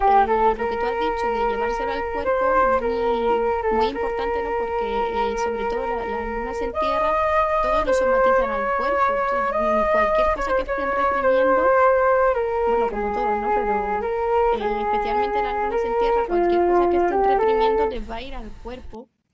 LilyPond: \new Staff \with { instrumentName = "flute" } { \time 4/4 \tempo 4 = 107 g'8 a'8 ais'2. | c''4 ais'4. a'8 ais'4~ | ais'1 | dis''2 c''4 cis''4~ |
cis''4 dis''4. cis''16 c''16 cis''4 | c''2 ais'4 gis'4~ | gis'4 ais'4 gis'2 | ais'4 f'4. g'8 a'4 | }